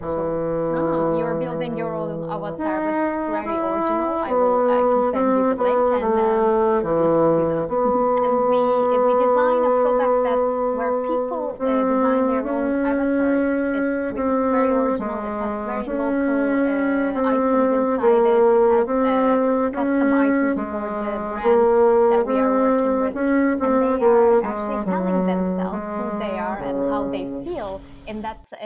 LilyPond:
\new Staff \with { instrumentName = "bassoon" } { \time 4/4 \tempo 4 = 70 e2. dis'4 | e'4 b4 c'8 b8 a4 | e4 b2.~ | b4. c'4 cis'4.~ |
cis'8 c'4 gis4 cis'4. | c'4 ais4 c'4 cis'4 | gis4 ais4 c'4 cis'8 c'8 | ais8 gis8 fis4 gis4 cis4 | }